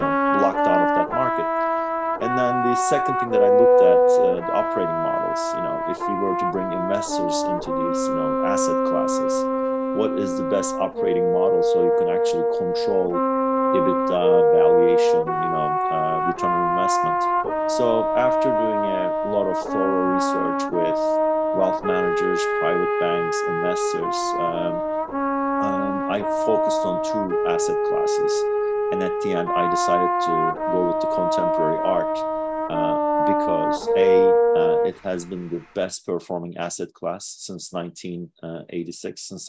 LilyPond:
\new Staff \with { instrumentName = "trombone" } { \time 4/4 \tempo 4 = 55 cis'8 d'8 e'4 fis'4 b4 | e'4. f'8 e'8 d'8 c'4~ | c'2 ais2 | c'4 ais4 fis'4 f'4 |
dis'2 cis'4 dis'4 | gis'2 f'8 dis'8 cis'4 | dis'4 gis'2 f'4 | dis'2 d'4 ais4 | }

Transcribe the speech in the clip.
know blocked out of that market. And then the second thing that I looked at uh, the operating models. You know, if we were to bring investors into these you know asset classes, what is the best operating model so you can actually control EBITDA valuation, you know, uh, return on investment. So after doing a lot of thorough research with wealth managers, private banks, investors, um, um, I focused on two asset classes. And at the end, I decided to go with the contemporary art uh, because A, uh, it has been the best performing asset class since 1986, since